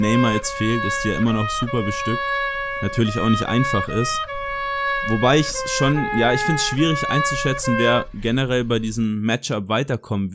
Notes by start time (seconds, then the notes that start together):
0.00 C5
0.42 C#5
1.27 D#5
1.66 C#5
3.04 D#5
3.45 C#5
3.87 D#5
4.27 C#5
5.53 C5
5.94 G#4
6.77 C#5
7.63 C5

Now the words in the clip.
Neymar jetzt fehlt, ist die ja immer noch super bestückt, natürlich auch nicht einfach ist. Wobei ich schon, ja, ich finde es schwierig einzuschätzen, wer generell bei diesem Matchup weiterkommen